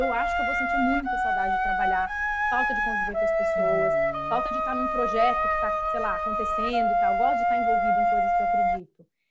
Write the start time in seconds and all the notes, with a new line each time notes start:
0.00 F5
1.03 F#5
2.06 G#5
3.13 E5
4.12 D#5
6.71 F5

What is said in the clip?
eu acho que eu vou sentir muita saudade de trabalhar, falta de conviver com as pessoas, uhum. falta de estar num projeto que está, sei lá, acontecendo e tal. Eu gosto de estar envolvida em coisas que eu acredito.